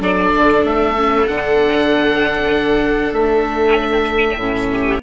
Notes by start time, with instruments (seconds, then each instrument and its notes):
0.00 bassoon F#3, viola D4 A4, oboe D5
0.35 bassoon D3
0.63 bassoon A3, oboe E5
0.95 viola C#4
1.27 bassoon D3, viola D4, oboe F#5
3.12 bassoon A3, oboe E5
4.36 bassoon A2, viola C#4
4.72 viola G4